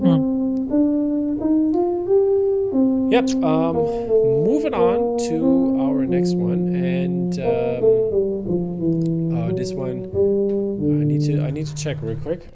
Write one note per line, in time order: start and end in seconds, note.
0.00 0.67 C4
0.70 1.37 D4
1.40 1.73 D#4
1.73 2.06 F4
2.06 2.72 G4
2.72 3.73 C4
3.73 4.07 A#3
4.07 4.74 A3
4.75 5.40 A#3
5.40 6.07 C4
6.07 7.42 F3
7.43 7.77 A#3
7.80 8.11 A3
8.11 8.45 G3
8.47 8.78 F3
8.78 9.45 E3
9.45 10.12 F#3
10.13 10.78 G3
10.78 11.45 D3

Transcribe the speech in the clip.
Mm. Yep. Um, moving on to our next one, and um, uh, this one, I need to I need to check real quick.